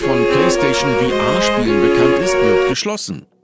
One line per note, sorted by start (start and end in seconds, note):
0.00 0.28 C#4
0.00 0.79 F4
0.00 0.54 G#4
0.00 1.08 C#5
0.28 0.55 C4
0.54 1.10 A#3
0.54 1.07 A#4
0.79 1.34 F#4
1.07 1.66 G#3
1.07 1.62 C5
1.07 1.63 D#5
1.39 1.65 G#4
1.65 2.19 C#4
1.65 2.19 F4
1.65 2.22 G#4
1.65 2.73 C#5
2.19 2.73 A#3
2.19 2.73 F#4
2.19 2.73 A#4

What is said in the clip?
von PlayStation VR-Spielen bekannt ist, wird geschlossen.